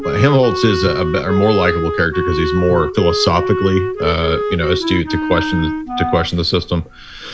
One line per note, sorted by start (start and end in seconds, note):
0.00 0.39 G#4
0.39 1.23 F#4
1.24 2.07 G#4
2.10 2.92 F#4
2.92 3.32 G#4
3.32 3.95 F#4
3.95 4.03 G#4
4.03 4.13 A4
4.18 4.59 G#4
4.59 4.79 F#4
4.79 5.00 E4
5.03 5.84 D#4
5.84 6.26 B3